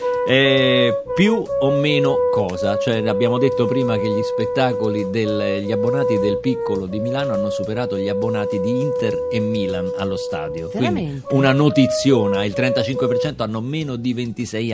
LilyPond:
\new Staff \with { instrumentName = "horn" } { \time 4/4 \tempo 4 = 144 b'4 cis''4. b'8 ais'8 cis''8~ | cis''8 b'4. cis''4 b'4~ | b'1~ | b'8 cis''4 b'2 ais'8~ |
ais'8 cis''2 b'4.~ | b'1~ | b'2. cis''4 | dis''4 b'4 cis''4 b'4 | }